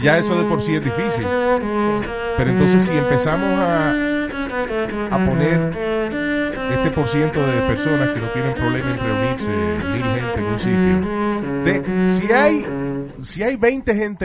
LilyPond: \new Staff \with { instrumentName = "cello" } { \time 4/4 \tempo 4 = 147 gis2 ais4 b4 | gis4 ais4 fis4 b4 | cis'4 d'4. cis'8 b8 a8 | gis8 fis8 e4 a4 d'4 |
c'4 ais4 c'4 d'4 | ais4 dis'8 cis'8 c'4 gis4 | cis'8 c'8 ais8 gis8 fis4 gis4 | cis4 fis4 gis4 cis4 | }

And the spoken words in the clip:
ya eso de por sí es difícil. Sí. Pero entonces si empezamos a, a poner este por ciento de personas que no tienen problema en reunirse, mil gente en un sitio, de si hay, si hay 20 gente